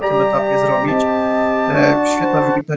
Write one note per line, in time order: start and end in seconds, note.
0.00 0.87 G3
0.00 1.74 G4
0.00 0.87 D5
0.00 0.87 A#5
0.87 1.73 C4
0.87 1.74 D#5
0.87 2.61 A5
1.73 2.60 D4
1.73 2.61 F#4
1.73 2.20 D5
2.20 2.61 C5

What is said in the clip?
tym etapie zrobić. E, świetna, wybitna